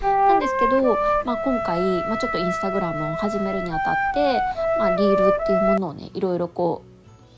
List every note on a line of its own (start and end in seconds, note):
0.02 0.39 G4
0.39 0.81 C5
0.82 1.24 D5
1.26 3.71 E5
3.71 4.12 G5
4.12 4.53 F#5
4.55 4.96 E5
4.96 5.38 D5
5.38 5.78 E5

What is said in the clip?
なんですけど、まあ、今回、まあ、ちょっとインスタグラムを始めるにあたって、まあ、リールっていうものをねいろいろこ